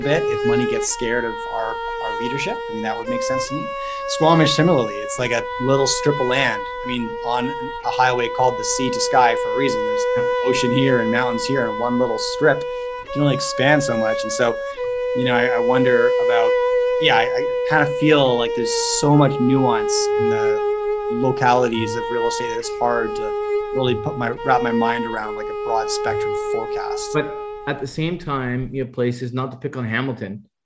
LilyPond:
\new Staff \with { instrumentName = "violin" } { \time 4/4 \tempo 4 = 69 gis'4 ais'2~ ais'8 c''8 | cis''2 b'2 | ais'4 b'2.~ | b'2. cis''4~ |
cis''4 b'2.~ | b'4 ais'4 gis'2~ | gis'4 ais'4 gis'2 | ais'4 gis'2. | }